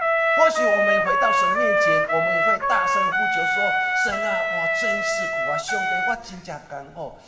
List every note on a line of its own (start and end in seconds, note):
0.00 0.51 E5
0.54 1.05 D#5
1.05 1.55 C#5
1.55 2.06 D5
2.08 2.59 E5
2.60 3.11 C#5
3.11 4.11 F#5
4.11 5.65 E5
5.67 6.18 F#5